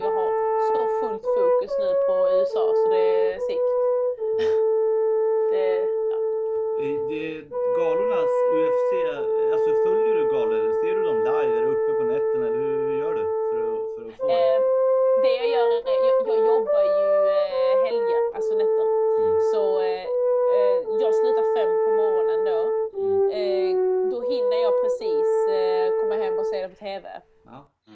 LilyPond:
\new Staff \with { instrumentName = "horn" } { \time 4/4 \tempo 4 = 72 a'4. b'8 cis''4 a'4 | b'4 a'2.~ | a'4 b'2 a'4~ | a'1~ |
a'4 c''4. ais'8 c''8 a'8 | d''4 c''8 ais'8 a'2 | b'4 a'2~ a'8 g'8 | fis'4 b'4 a'2 | }